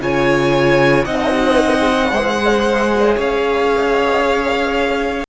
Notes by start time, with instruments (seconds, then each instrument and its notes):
0.00 cello C#3, viola F4, violin C#5 G#5
1.04 cello C4, viola D#4, violin D#5 F#5
2.10 cello G#3, viola G#4, violin C5
3.16 cello C#4, violin C#5 F5